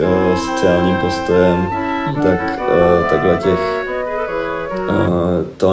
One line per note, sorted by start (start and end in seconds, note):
0.00 1.27 C4
0.00 1.29 E4
0.00 1.70 C5
0.00 0.43 G#5
0.46 1.29 G5
1.27 1.69 F4
1.27 1.71 F4
1.27 2.14 A5
1.70 2.13 C#4
1.70 2.13 E4
1.70 2.12 E5
2.13 2.35 D4
2.13 2.55 A4
2.13 2.99 F#5
2.35 2.57 C#4
2.35 2.56 E4
2.57 2.78 B3
2.57 2.98 F#4
2.57 3.41 D5
2.79 2.98 A3
2.98 3.40 G#3
2.98 3.41 B3
2.98 3.84 E5
3.41 3.84 A#3
3.41 4.04 F#4
3.41 4.05 C#5
3.85 4.27 B3
3.85 4.27 D#5
4.05 4.16 G#4
4.05 4.68 B4
4.16 4.27 A4
4.27 4.70 E3
4.27 4.69 G#4
4.27 5.08 C#5
4.69 5.08 F#3
4.69 4.90 F#4
4.69 5.08 A#4
4.90 5.08 E4